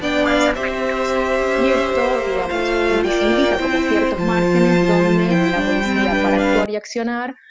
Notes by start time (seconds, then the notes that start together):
0.00 B3 D4 D5 G5
0.25 F5
0.54 C4 G4 C5 E5
1.39 C#4
1.93 A#3
2.48 A3 F4 F5
3.03 A#3 D5 G5
3.57 C4 E4 C5
4.16 F3 F4 A5
5.29 E4 G5
5.54 G3 D4
5.84 C4
6.11 D4 B4
6.37 F5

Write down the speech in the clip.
pueden ser peligrosas. Y esto, digamos, invisibiliza como ciertos márgenes donde la policía para actuar y accionar